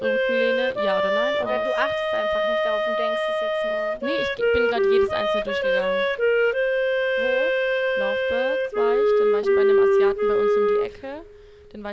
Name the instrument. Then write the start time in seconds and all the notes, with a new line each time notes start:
clarinet
0.00 C5
0.75 D5
1.44 D#5
4.01 C#5
4.38 A#4
4.74 G4
5.07 D#5
5.46 C#5
5.62 C5
5.80 C#5
6.18 A#4
6.53 C5
8.72 G#4
9.43 G4
10.15 G#4